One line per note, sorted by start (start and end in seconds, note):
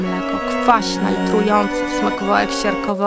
0.00 0.73 A#3
0.00 0.41 C#4
0.00 0.72 C#5
0.00 0.74 E5
0.41 0.71 B3
0.71 1.44 C#4
0.71 1.48 A#4
0.71 2.89 F#5
0.78 1.49 F#3
1.48 2.18 B3
1.48 2.18 D4
1.48 2.19 B4
2.18 2.89 A#3
2.18 2.89 C#4
2.18 2.89 C#5